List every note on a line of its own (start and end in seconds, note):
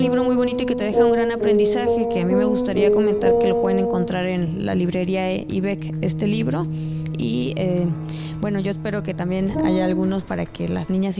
0.00 0.91 B3
0.94 1.39 A#3
1.39 1.83 G#3
1.83 2.28 A#3
2.28 2.74 B3
2.75 3.20 G#3
3.21 4.11 A#3
4.11 9.54 D#3
9.54 10.00 D#4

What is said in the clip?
libro muy bonito y que te deja un gran aprendizaje, que a mí me gustaría comentar que lo pueden encontrar en la librería IBEC, este libro. Y eh, bueno, yo espero que también haya algunos para que las niñas